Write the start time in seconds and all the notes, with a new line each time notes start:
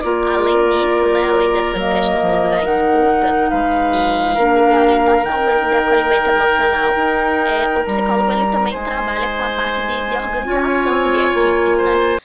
0.00 A#3 F4 A#4 D5
1.74 F#3 A#3 D#5
2.22 F3
2.62 D#3 D#4 F#5
3.49 G#3 B4 F5
4.34 A#3 D4 A#4
5.23 D#3 D#4 G5
6.95 D#4
7.85 G3 A#5
8.70 G#3 C5 G#5
10.44 C#4 F4 C#5
10.89 C4
11.34 A#3
11.77 C5